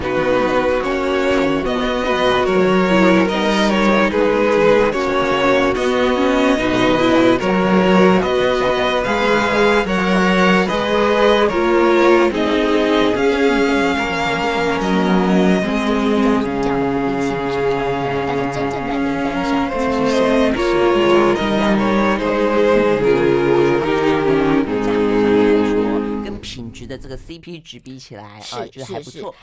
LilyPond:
<<
  \new Staff \with { instrumentName = "violin" } { \time 4/4 \tempo 4 = 73 b'4 cis''4 dis''4 cis''4 | dis''8 cis''8 b'4 cis''4 dis''4~ | dis''4 cis''4 dis''4 f''4 | fis''4 dis''4 cis''4 dis''4 |
f''2 dis''2 | f''1~ | f''8 dis''8 cis''4 dis''8 cis''8 c''4 | ais'2 gis'2 | }
  \new Staff \with { instrumentName = "violin" } { \time 4/4 fis'2~ fis'8 b'8 ais'4~ | ais'4 gis'4 fis'2 | b'4 ais'4 b'2 | cis''4 b'4 ais'4 gis'4~ |
gis'4 ais'2 gis'4~ | gis'2.~ gis'8 ais'8 | c''4 ais'2 gis'4~ | gis'4 g'4 dis'2 | }
  \new Staff \with { instrumentName = "viola" } { \time 4/4 dis'4 cis'4 b8 fis'4 e'8 | dis'2 cis'4 b8 cis'8 | dis'8 e'8 fis'2 gis'4 | ais'4 gis'4 f'4 dis'4 |
cis'2. c'4 | cis'1 | c'4 f'4 dis'2 | f'4 dis'8 cis'8 c'2 | }
  \new Staff \with { instrumentName = "cello" } { \time 4/4 b4 ais4 b4 fis4 | g4 gis4 ais4 b4 | b,4 fis4 b4 gis4 | fis4 gis4 ais4 c'4 |
cis'4 ais4 fis4 gis4 | cis2. cis'4 | a4 ais8 gis8 g4 gis4 | cis4 dis4 gis,2 | }
>>